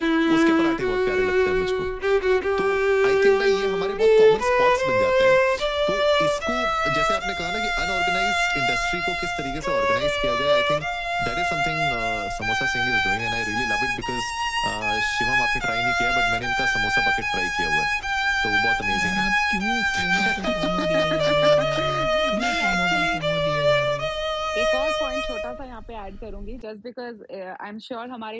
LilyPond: \new Staff \with { instrumentName = "violin" } { \time 4/4 \tempo 4 = 75 e'4 fis'4. g'16 fis'16 g'4~ | g'4 a'8 b'8 c''4 d''4 | e''4 f''2. | cis''8 d''4 f''2 g''8~ |
g''8 gis''4 ais''4 gis''4 f''8~ | f''8 g''4 gis''4 g''4 gis''8~ | gis''8 g''4 dis''4 d''8 dis''4 | f''4 d''4 dis''2 | }